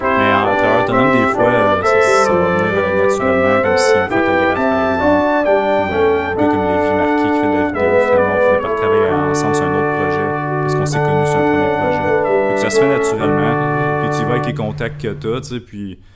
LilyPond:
<<
  \new Staff \with { instrumentName = "trumpet" } { \time 4/4 \tempo 4 = 132 c''4 d''4 e''4 d''4 | e''4 d''2 e''4 | fis''4 g''4 a''2 | g''2 fis''2~ |
fis''4 e''4 d''4 cis''4 | d''1 | fis''2. e''4~ | e''4 d''2. | }
  \new Staff \with { instrumentName = "horn" } { \time 4/4 g'1 | c''2 b'4 c''4~ | c''4 b'4 e''4 d''4~ | d''4 a'2.~ |
a'4 b'2 a'4~ | a'2. fis'4 | a'2 b'2 | a'1 | }
  \new Staff \with { instrumentName = "trombone" } { \time 4/4 e'4 d'4 c'4 d'4 | a'2 g'2 | a'4 g'2 fis'4 | d'4 cis'4 d'2~ |
d'4 b2 e'4 | fis'1 | d'1 | cis'4 fis'2. | }
  \new Staff \with { instrumentName = "tuba" } { \time 4/4 c'4 b4 c'4 b4 | a8 g8 f4 g4 c'4 | b8 a8 e'4 c'4 d'4 | g4 a4 d'2~ |
d'4 gis2 a4 | d1~ | d4 d'8 cis'8 b8 a8 g4 | a4 d2. | }
>>